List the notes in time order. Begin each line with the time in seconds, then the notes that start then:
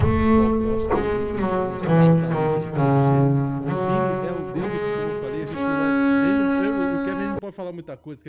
0.00 A3
0.93 G#3
1.38 F#3
1.86 E3
2.32 D#3
2.76 C#3
3.68 F#3
4.62 G#3
5.53 C#4